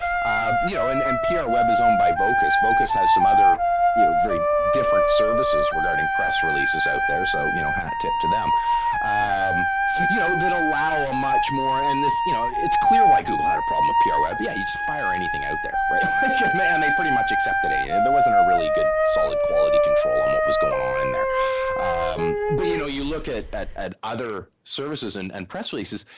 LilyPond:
\new Staff \with { instrumentName = "flute" } { \time 4/4 \tempo 4 = 84 f''4 e''4 f''4 g''4 | a''8 g''8 f''4 d''2 | g''2. ais''4~ | ais''8 gis''8 g''2~ g''8 gis''8 |
ais''4. gis''8 g''8 gis''8 ais''4 | gis''2 g''2~ | g''4 f''4 dis''4 d''4 | dis''4 c''2 gis'4 | }